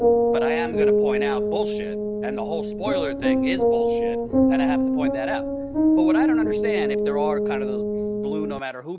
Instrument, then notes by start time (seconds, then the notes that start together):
tuba
0.00 A#3
0.71 G#3
2.85 C#4
3.22 C4
3.58 A#3
4.32 C4
5.03 C#4
5.74 D#4
6.43 G#3